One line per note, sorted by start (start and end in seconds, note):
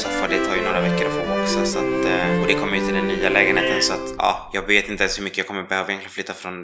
0.00 0.28 B3
0.00 0.27 D4
0.00 0.24 D5
0.00 0.27 F5
0.27 0.53 C4
0.27 0.52 E4
0.27 0.50 G4
0.27 0.75 E5
0.50 0.75 A3
0.50 0.64 F4
0.50 1.23 C5
0.64 0.76 G4
0.75 0.99 F3
0.75 1.25 A4
0.75 1.71 D5
0.99 1.23 D3
1.24 1.74 G3
1.24 1.48 G4
1.24 1.72 B4
1.48 1.72 F4
1.71 2.21 C3
1.71 2.21 E4
1.71 2.21 G4
1.71 2.68 C5
2.21 2.43 F3
2.21 2.95 D4
2.21 2.72 A4
2.43 2.68 D3
2.69 3.18 G3
2.69 4.20 G4
2.69 3.18 B4
2.97 3.08 E4
3.08 3.20 F4
3.19 4.17 C3
3.19 4.17 E4
3.19 4.18 C5